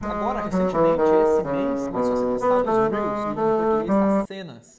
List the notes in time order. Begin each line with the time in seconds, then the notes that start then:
0.01 G#3
0.51 F#3
0.72 E3
0.96 D#3
1.43 C#3
1.92 B2
2.40 B3
2.65 A3
2.91 G#3
3.35 A3
3.87 G3